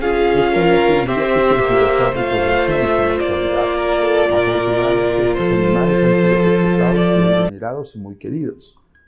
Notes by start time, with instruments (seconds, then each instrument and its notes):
0.00 cello C#4, viola F4, violin G#4 F5
0.53 violin A#4
1.06 cello C4, viola G4, violin C5 E5
1.59 cello A#3
2.12 cello A3, viola F4, violin F5
2.70 violin E5
3.19 cello A#3, violin D5
3.75 violin A#4
4.02 violin A4
4.29 cello A#2, violin A#4
5.33 cello F3, violin A4 C5
6.95 violin D5